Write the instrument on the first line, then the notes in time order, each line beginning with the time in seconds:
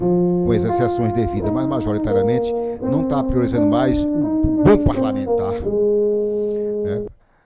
tuba
0.00 F3
0.68 F4
1.42 D#4
2.08 A#3
2.82 C4
3.54 D4
4.23 D#4
4.57 D4
4.94 C4
5.26 A#3
5.64 G#3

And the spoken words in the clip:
com as exceções devidas, mas majoritariamente, não está priorizando mais o, o bom parlamentar. Né?